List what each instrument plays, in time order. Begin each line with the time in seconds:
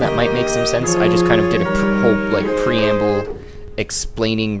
0.00 double bass D#3, viola A#3, trumpet G4, violin D#5
0.81 double bass F3, viola F4, trumpet G#4, violin C#5
1.63 double bass G3, viola D#4, trumpet A#4
2.45 double bass G#3, trumpet G#4, violin C5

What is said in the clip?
that might make some sense. I just kind of did a pr- whole like preamble explaining